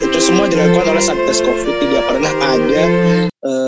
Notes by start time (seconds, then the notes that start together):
0.00 C4 E4 G4 C5
0.52 F3 A4
0.58 F4
0.81 G3 A#4
1.11 A3 C5
1.63 A#3 A#4 D5
2.18 D#3 G4 C5
2.74 F3 F4 A4
3.02 D#4